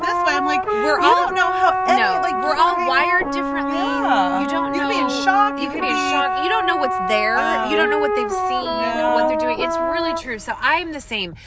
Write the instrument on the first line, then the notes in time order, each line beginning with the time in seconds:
trombone
0.00 F4
0.32 F#4
0.66 G#4
0.96 F4
1.29 F#4
2.56 F4
3.22 C#4
5.79 F#4
7.70 G#4
8.29 F#4
8.64 E4
8.94 D#4
9.59 E4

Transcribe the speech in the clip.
this way? I'm like, we're you all don't know how any, no, like we're all I- wired differently. Yeah. You don't You know. could be in shock, You, you could, could be, in shock. You don't know what's there. Uh, you don't know what they've seen, yeah. what they're doing. It's really true. So I'm the same.